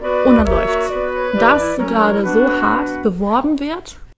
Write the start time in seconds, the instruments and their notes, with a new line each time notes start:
0.00 bassoon B3, clarinet F#4, oboe B4, flute D5
0.44 bassoon A#3, clarinet G4, oboe C#5, flute E5
0.63 clarinet F#4
0.88 bassoon B3, oboe B4, flute D5
1.14 flute C#5
1.33 bassoon E3, clarinet G4, flute D5
1.56 clarinet E4
1.76 bassoon F#3, clarinet C#4, oboe A#4, flute C#5
2.00 clarinet D4
2.13 clarinet E4
2.21 bassoon B2, clarinet D4, oboe F#4, flute B4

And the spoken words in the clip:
und dann läuft's. Das gerade so hart beworben wird,